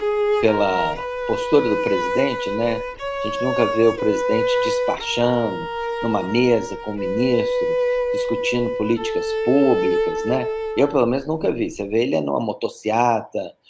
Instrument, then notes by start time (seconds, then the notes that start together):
violin
0.00 G#4
0.47 A#4
0.95 B4
2.99 C#5
3.98 B4
4.99 A#4
6.97 B4
8.95 A4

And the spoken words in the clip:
pela postura do presidente, né? A gente nunca vê o presidente despachando numa mesa com o ministro, discutindo políticas públicas, né? Eu, pelo menos, nunca vi. Você vê ele numa motociata